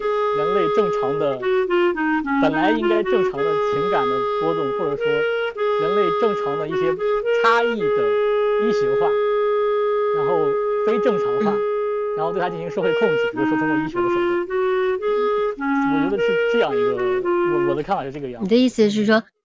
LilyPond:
\new Staff \with { instrumentName = "clarinet" } { \time 4/4 \tempo 4 = 108 gis'2~ gis'8 fis'8 f'8 dis'8 | cis'8 dis'8 f'8 fis'8 gis'2~ | gis'4 ais'4 gis'2 | fis'8 gis'8 ais'4 gis'2~ |
gis'1~ | gis'2. ais'4 | dis'4 f'4 fis'4 gis'4 | cis'4 ais'4 gis'8 fis'8 f'4 | }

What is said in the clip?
人类正常的、本来应该正常的情感的波动，或者说人类正常的一些差异的医学化，然后非正常化，然后对它进行社会控制，比如说通过医学的手段。嗯，我觉得是这样一个，我我的看法是这个样。你的意思是说？